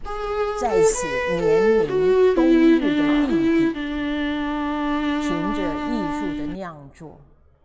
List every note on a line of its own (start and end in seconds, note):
0.05 0.69 G#4
0.69 0.92 A4
0.94 1.39 B4
1.39 1.86 A4
1.89 2.35 F#4
2.35 2.80 E4
2.80 3.27 D4
3.29 3.74 E4
3.74 6.55 D4